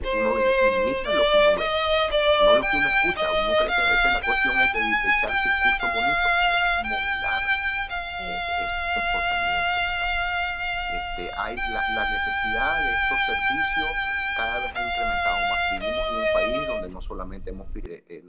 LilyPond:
\new Staff \with { instrumentName = "violin" } { \time 4/4 \tempo 4 = 114 c''2 d''4 dis''4 | d''4 g''4 dis''4 f''4 | g''4 gis''4 g''4 f''4~ | f''4 g''2 f''4~ |
f''1~ | f''2 g''2~ | g''1 | f''2 dis''2 | }